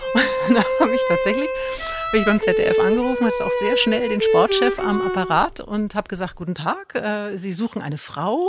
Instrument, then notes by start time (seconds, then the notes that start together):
violin
0.00 C5
1.78 E5
2.40 A4
3.00 B4
4.18 A4
4.47 G4
4.78 F#4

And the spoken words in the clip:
Und da habe ich tatsächlich, habe ich beim ZDF angerufen, hatte auch sehr schnell den Sportchef am Apparat und habe gesagt, guten Tag, äh, Sie suchen eine Frau.